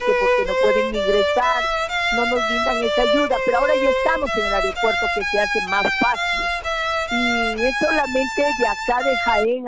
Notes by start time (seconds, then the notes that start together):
0.00 B4
0.45 C5
0.94 D5
1.42 E5
1.89 F5
2.35 E5
2.82 D5
3.29 C5
4.26 E5
4.75 F5
5.20 G#5
5.67 G5
6.14 F5
6.64 E5
7.07 F5
7.57 G#5
8.03 A5
8.99 F5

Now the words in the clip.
que porque no pueden ingresar, no nos brindan esa ayuda, pero ahora ya estamos en el aeropuerto que se hace más fácil y es solamente de acá de Jaén